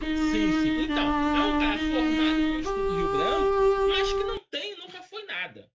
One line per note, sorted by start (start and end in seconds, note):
0.01 0.88 D#4
0.89 1.75 D4
1.75 2.62 D#4
2.64 4.37 G4